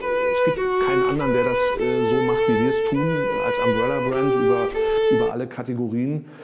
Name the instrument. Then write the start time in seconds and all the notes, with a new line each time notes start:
violin
0.00 B4
0.56 F#4
1.19 B4
1.78 A4
2.94 B4
4.12 G4
4.74 A4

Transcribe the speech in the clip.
es gibt keinen anderen, der das äh, so macht, wie wir es tun. Als Umbrella-Brand über, über alle Kategorien